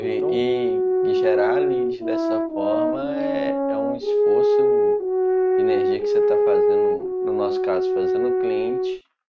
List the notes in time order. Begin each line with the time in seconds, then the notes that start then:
0.00 F#4
2.00 E4
2.48 D#4
3.01 C#4
4.01 G#4
5.00 F#4
5.98 G#4
7.00 F#4